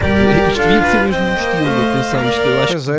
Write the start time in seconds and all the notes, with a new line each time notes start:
0.00 G3 G4 A#4 D5
0.54 D4 F4 A4 F5
0.80 B4
1.05 C4 C5 D#5 G5
1.37 A#3
1.65 A3 F5
2.18 A#3 A#4 D5